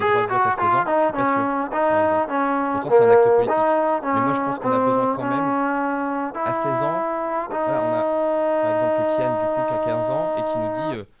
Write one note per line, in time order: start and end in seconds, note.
0.00 0.29 G#4
0.29 0.57 F#4
0.58 0.86 F4
0.86 1.13 D#4
1.13 1.71 C#4
1.72 2.28 D#4
2.28 2.86 C#4
2.89 3.46 A#3
3.48 4.02 D#4
4.02 4.60 C#4
4.62 5.19 C4
5.19 6.34 C#4
6.34 7.49 E4
7.51 10.96 D#4